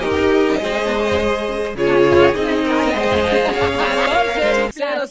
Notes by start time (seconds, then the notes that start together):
0.00 D#4 G4 A#4 D#5
0.59 G#3 G#4 C5
1.74 C#3 F4 G#4 C#5
2.34 C4 D#4 D#5
2.64 A#4
2.93 G#3 G#4 C5
3.51 C#4 C#5 F5
3.82 C4
4.11 A#3 A#4
4.40 G#3 C5